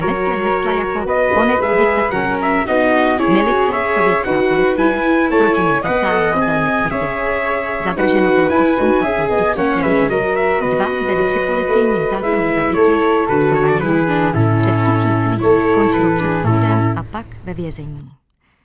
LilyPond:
<<
  \new Staff \with { instrumentName = "trumpet" } { \time 4/4 \tempo 4 = 113 cis''2 dis''4 e''4 | fis''8 e''8 dis''4 cis''4 e''4 | fis''4 gis''4 a''8 gis''8 fis''4 | gis''4 e''2 fis''4 |
gis''2 fis''8 e''8 dis''8 e''8 | dis''2. e''4 | cis''4 b'8 cis''16 d''16 b'4 a'4~ | a'4 cis''4 b'4 a'4 | }
  \new Staff \with { instrumentName = "flute" } { \time 4/4 ais'2 b'2 | ais'4 fis'4 gis'4 cis''4 | b'2 cis''4 dis''4~ | dis''4 cis''2 b'4~ |
b'4 e''8 dis''8 cis''8 b'8 ais'4 | b'1 | a'2 gis'4 e'4~ | e'4 a'4. gis'8 e'4 | }
  \new Staff \with { instrumentName = "viola" } { \time 4/4 fis'2. gis'4 | cis'4 dis'4 e'8 fis'8 gis'4 | fis'4 e'2 b'8 a'8 | gis'2. fis'4 |
e'8 fis'8 gis'4 cis'4 fis'4~ | fis'2. e'4~ | e'4 fis'4 e'8 d'8 cis'4~ | cis'4 e'4. d'8 cis'4 | }
  \new Staff \with { instrumentName = "tuba" } { \time 4/4 fis2 b8 ais8 gis4 | fis4 b4 cis'2 | dis'4 e'4 a4 b4 | c'4 cis'2 dis'4 |
e'8 dis'8 cis'8 b8 ais8 gis8 fis4 | b4 fis4 a4 gis4 | a4 d4 e4 a,4~ | a,4 a4 e4 a,4 | }
>>